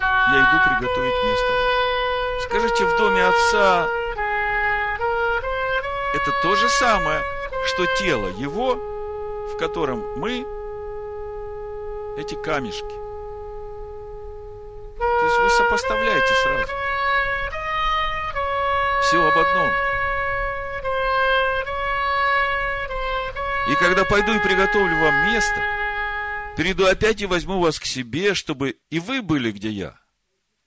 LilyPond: \new Staff \with { instrumentName = "oboe" } { \time 4/4 \tempo 4 = 72 fis'4 b'2 ais'4~ | ais'4 gis'4 ais'8 c''8 cis''4~ | cis''4 c''4 gis'2~ | gis'1~ |
gis'2 ais'4 c''4 | cis''4 dis''4 cis''2~ | cis''4 c''4 cis''4. c''8 | cis''4 gis'2. | }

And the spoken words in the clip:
я иду приготовить место вам. Скажите, в доме отца это то же самое, что тело его, в котором мы, эти камешки. То есть вы сопоставляете сразу. Все об одном. И когда пойду и приготовлю вам место, приду опять и возьму вас к себе, чтобы и вы были, где я.